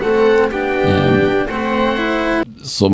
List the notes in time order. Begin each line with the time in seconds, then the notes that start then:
0.00 A3 C4 A4 F#5
0.50 B3 D4 G4 G5
1.47 A3 C4 C5 F#5
1.96 E4